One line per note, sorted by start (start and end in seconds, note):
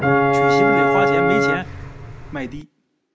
0.00 1.61 C#3
0.00 1.61 C#4
0.00 1.60 G#4
0.00 1.61 F5